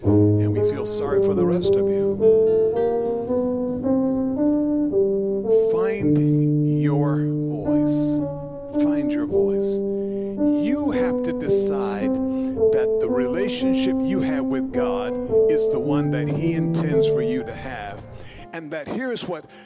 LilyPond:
\new Staff \with { instrumentName = "tuba" } { \time 4/4 \tempo 4 = 110 gis,4 gis4 g8 f8 g4 | a4 ais4 b4 c'4 | d'4 g4 a4 d4~ | d2 d'4 cis'4 |
d'4 g2 d'4 | b4 g4 c'4 a4 | b4 c'2 b4 | a4 d4 e4 a4 | }